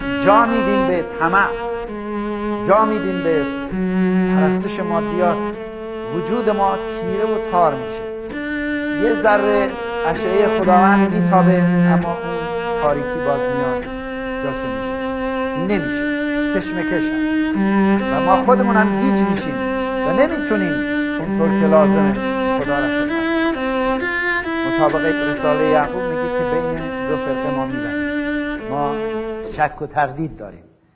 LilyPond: \new Staff \with { instrumentName = "cello" } { \time 4/4 \tempo 4 = 65 cis'8 c'8 ais4 gis4 cis'4 | fis4 gis4 a2~ | a4 d'4 c'8 ais8 a8 g8 | f4 ais4 b4 c'4~ |
c'4 d'4 dis'4 g8 c'8 | g4 c'4 d'4 g4 | c'8 d'8 e'8 c'8 f'8 e'8 d'8 c'8 | b4 c'4 d'4 a4 | }